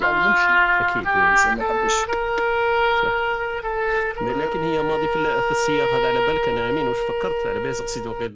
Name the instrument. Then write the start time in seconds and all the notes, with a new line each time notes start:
oboe
0.00 F4
1.04 G4
1.58 A4
2.07 A#4
3.62 A4
4.15 A#4